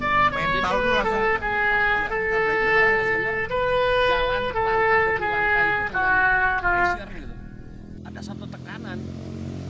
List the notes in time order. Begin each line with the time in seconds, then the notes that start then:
0.00 D5
0.31 C#5
0.69 B4
1.03 A4
1.41 G#4
2.09 A4
3.49 B4
4.53 A4
5.20 G#4
5.93 F#4
6.62 F4